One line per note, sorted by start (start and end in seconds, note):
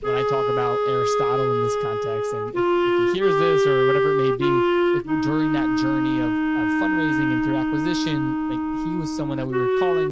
0.02 2.53 G#4
2.53 3.16 F4
3.18 4.38 G4
4.38 5.01 F4
5.04 9.46 D#4
9.49 10.10 F#4